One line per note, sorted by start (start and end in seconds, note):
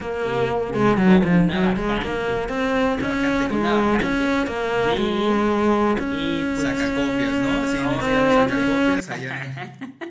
0.00 0.74 A#3
0.74 0.97 G#3
0.97 1.22 F#3
1.23 1.48 F3
1.52 1.76 F#3
1.76 2.01 G#3
2.01 2.48 A#3
2.48 2.98 C4
3.00 3.50 C#4
3.50 4.00 G#3
4.02 4.46 C#4
4.46 4.96 A#3
4.97 5.97 G#3
5.98 7.98 C#4
8.00 8.49 C4
8.49 8.99 C#4